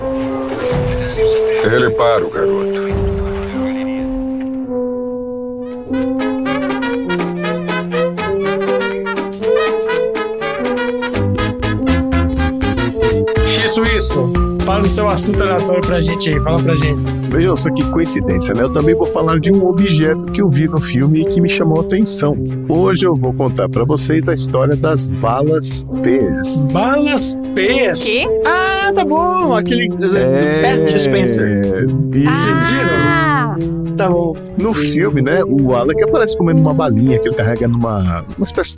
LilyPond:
\new Staff \with { instrumentName = "tuba" } { \time 4/4 \tempo 4 = 51 c'8 b8 a4 g4 c'4 | b4 c'4 f4 g4 | a4 b4 c'4 a4 | f4 g4 c4 c'8 b8 |
a8 g8 f4 g4 c4~ | c2 c'4. b8 | a8 g8 f4 g4 c4 | d8 e8 fis8 d8 g8 a8 c'8 a8 | }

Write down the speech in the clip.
Ele para o garoto. Isso, isso. Faz o seu assunto aleatório pra gente aí. Fala pra gente. Vejam só que coincidência, né? Eu também vou falar de um objeto que eu vi no filme e que me chamou a atenção. Hoje eu vou contar pra vocês a história das balas P's. Balas P's? Quê? Ah, tá bom. Aquele É... Pass Dispenser. Isso. Ah, Tá bom. No filme, né, o Alec aparece comendo uma balinha que ele carrega numa uma espécie